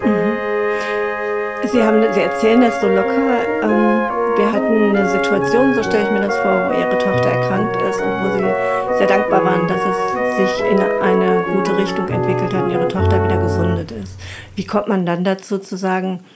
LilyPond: <<
  \new Staff \with { instrumentName = "trumpet" } { \time 4/4 \tempo 4 = 139 dis''1 | f''1~ | f''8 gis''4 cis''4 dis''4 f''8~ | f''8 gis''4 fis''4 f''4 dis''8~ |
dis''4. cis''4 fis''4 e''8~ | e''8 dis''4 cis''2 dis''8~ | dis''8 e''8 dis''8 cis''4. b'8 a'8 | gis'2 fis'2 | }
  \new Staff \with { instrumentName = "horn" } { \time 4/4 c''1 | cis''1~ | cis''8 c''4 ais'4 gis'4.~ | gis'4. ais'4 cis''4 b'8~ |
b'4. ais'4. b'8 cis''8~ | cis''8 b'2 ais'4 b'8~ | b'2 a'8 gis'4 fis'8~ | fis'4 f'4 cis'2 | }
  \new Staff \with { instrumentName = "trombone" } { \time 4/4 gis'1~ | gis'2~ gis'8 ais'4.~ | ais'8 f'2 dis'4 cis'8~ | cis'2~ cis'8 fis'4.~ |
fis'2~ fis'8 cis'4 fis'8~ | fis'4. gis'4 fis'4.~ | fis'8 e'4. fis'8 cis'4. | d'4 cis'8 b8 a2 | }
  \new Staff \with { instrumentName = "tuba" } { \time 4/4 gis1 | cis'2~ cis'8 ais8 c'8 cis'8 | dis'8 f'4 ais4 c'4 cis'8~ | cis'8 cis4 fis4 ais4 b8~ |
b8 b,4 fis4. gis8 ais8~ | ais8 b4 e4 fis4 b8~ | b8 gis4 a4 f4 fis8 | b,4 cis4 fis,2 | }
>>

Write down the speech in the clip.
Mhm. Sie, haben, Sie erzählen das so locker. Ähm, wir hatten eine Situation, so stelle ich mir das vor, wo Ihre Tochter erkrankt ist und wo Sie sehr dankbar waren, dass es sich in eine gute Richtung entwickelt hat und Ihre Tochter wieder gesundet ist. Wie kommt man dann dazu zu sagen,